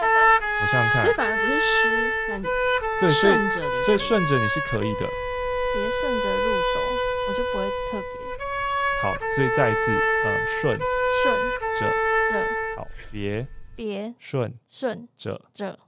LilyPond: \new Staff \with { instrumentName = "oboe" } { \time 4/4 \tempo 4 = 150 a'4 gis'2 a'4~ | a'2 b'4 a'4~ | a'4 b'4 cis''2 | b'1~ |
b'1~ | b'4 cis''2 a'4~ | a'2. b'4~ | b'4 a'2. | }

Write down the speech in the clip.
我想想看。所以，反而不是诗很对，顺着你，所以顺着你是可以的。别顺着路走，我就不会特别好，所以再一次，呃，顺顺着，着，好，别别顺顺着，着。